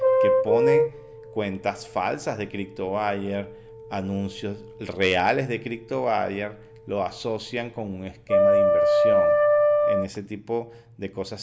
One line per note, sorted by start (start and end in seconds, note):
0.00 0.45 C5
0.46 0.91 A#4
0.91 8.29 A4
8.29 10.08 D5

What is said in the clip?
que pone cuentas falsas de CryptoBuyer, anuncios reales de CryptoBuyer, lo asocian con un esquema de inversión en ese tipo de cosas.